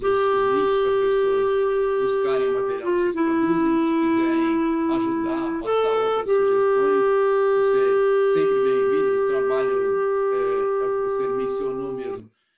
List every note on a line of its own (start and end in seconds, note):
0.01 2.83 G4
2.83 3.14 F4
3.14 5.64 E4
5.64 6.25 A4
6.25 12.19 G4